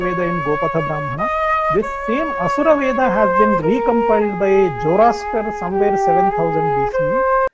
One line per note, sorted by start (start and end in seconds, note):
0.00 1.17 C#5
1.17 1.77 D#5
1.81 3.00 C#5
3.00 3.60 C5
3.61 4.20 A#4
4.20 5.70 G#4
5.70 6.30 G4
6.30 6.90 G#4
6.92 7.48 C5